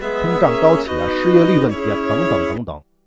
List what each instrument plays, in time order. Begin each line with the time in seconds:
0.00 bassoon G#3, cello B3, clarinet G#4, violin E5
0.42 bassoon A#3, cello C#4
0.85 bassoon B3, cello D#4, clarinet F#4, violin D#5
1.69 bassoon C#4, cello E4, clarinet G#4, violin C#5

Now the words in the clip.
通胀高企啊，失业率问题啊，等等等等，